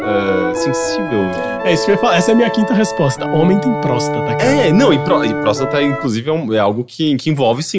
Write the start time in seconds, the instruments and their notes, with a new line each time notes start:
0.00 tuba E4, trombone F#4, horn B4, trumpet F#5
0.25 tuba D#4
0.54 tuba E4, trombone E4, trumpet G#5
0.83 tuba D#4
1.06 tuba C#4, horn C#5
1.35 tuba B3
1.58 tuba A3, trumpet A5
3.16 tuba D3, trombone D4, horn A4, trumpet F#5
5.06 tuba D4
5.54 tuba C#4, trombone E4, trumpet E5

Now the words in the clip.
É, sensível. É isso que eu ia falar. Essa é a minha quinta resposta. Homem tem próstata, cara. É, não, e, pró, e próstata, inclusive, é, um- é algo que, que envolve, sim,